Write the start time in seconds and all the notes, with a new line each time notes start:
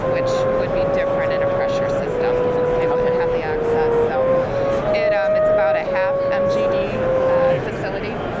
0.00 C5
0.67 C#5
2.06 B4
3.45 A#4
4.12 C5
4.48 C#5
4.81 D#5
5.85 C#5
6.90 C5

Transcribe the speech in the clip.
which would be different in a pressure system. They wouldn't have the access. So it, um, it's about a half MGD uh, facility